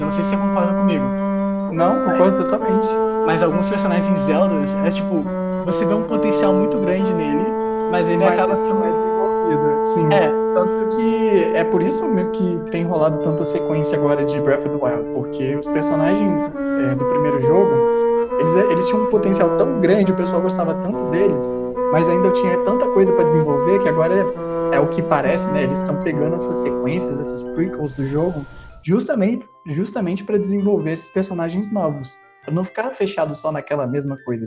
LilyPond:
\new Staff \with { instrumentName = "bassoon" } { \time 4/4 \tempo 4 = 69 g2 c'4 a4 | g2 fis8 e8 d4 | a1~ | a2. d4~ |
d2 d'4 cis'8 b8 | ais4 b4 e4 fis4 | b,4 b4. ais8 b4 | e4 fis4 b,2 | }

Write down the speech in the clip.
Eu não sei se você concorda comigo. Não, concordo mas, totalmente. Mas alguns personagens em Zelda, é tipo, você vê um potencial muito grande nele, mas ele mas acaba sendo mais desenvolvido. Sim. É. Tanto que é por isso que tem rolado tanta sequência agora de Breath of the Wild, porque os personagens é, do primeiro jogo, eles, eles tinham um potencial tão grande, o pessoal gostava tanto deles, mas ainda tinha tanta coisa para desenvolver que agora é, é, o que parece, né? Eles estão pegando essas sequências, essas prequels do jogo, justamente justamente para desenvolver esses personagens novos, para não ficar fechado só naquela mesma coisa,